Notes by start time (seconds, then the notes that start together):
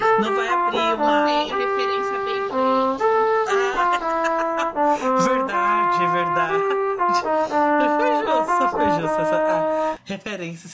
0.00 A4
0.25 G4
0.48 F4
0.76 E4
0.97 D4
1.51 G4
2.51 C4
2.99 A4
3.48 G4
3.75 F4
4.00 E4
4.74 D4
5.00 C4
5.51 F4
6.49 G4
6.98 F4
7.24 D#4
7.50 D4
8.25 D#4
8.47 F4
8.76 D4
9.02 D#4